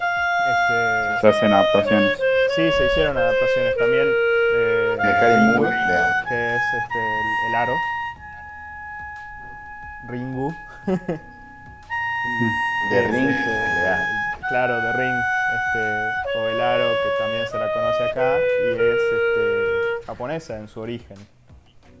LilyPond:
\new Staff \with { instrumentName = "clarinet" } { \time 4/4 \tempo 4 = 96 f''2 dis''4 cis''8 c''8 | cis''4 c''4 ais'2 | f''4 fis''4 gis''4 ais''4~ | ais''4 gis''2.~ |
gis''2. ais''4~ | ais''4 gis''2 fis''4~ | fis''2 cis''2 | dis''4 b'4 ais'2 | }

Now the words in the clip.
Este, se hacen adaptaciones. Sí, se hicieron adaptaciones. También de Ringu, que es este, el, aro. Ringu. de Ring, este, claro, de Ring, este, o el aro, que también se la conoce acá, y es este, japonesa en su origen.